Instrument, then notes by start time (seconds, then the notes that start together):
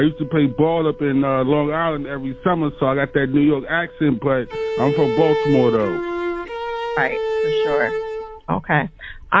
violin
0.00 B4
4.50 A4
5.82 F4
6.47 A#4
7.09 A4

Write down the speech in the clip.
used to play ball up in uh, Long Island every summer, so I got that New York accent, but I'm from Baltimore though. Right, for sure. Okay. All